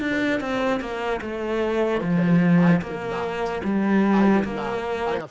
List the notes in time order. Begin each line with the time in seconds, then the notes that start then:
0.00 D4
0.40 C4
0.80 A#3
1.21 A3
2.01 F3
2.81 A#3
3.64 G3
4.44 A#3